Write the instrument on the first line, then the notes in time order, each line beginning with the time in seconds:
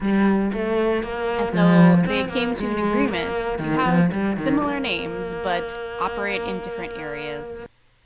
cello
0.00 G3
0.53 A3
1.03 A#3
1.52 F3
2.06 C4
2.28 A#3
2.59 G#3
3.08 A#3
3.59 D#3
3.85 F3
4.12 G3
4.36 D#3
4.64 A#3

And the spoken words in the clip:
damned. And so they came to an agreement to have similar names but operate in different areas.